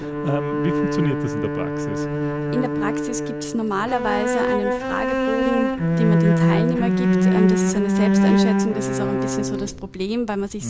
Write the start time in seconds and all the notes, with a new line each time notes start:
0.00 D3
3.88 B3
4.80 C4
5.78 E3
6.78 F#3
7.73 G3
8.70 C3